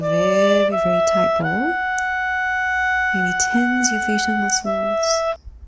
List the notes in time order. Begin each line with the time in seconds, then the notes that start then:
0.00 D5
0.70 E5
1.42 F#5
4.63 E5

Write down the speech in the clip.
very, very tight ball. Maybe tense your facial muscles,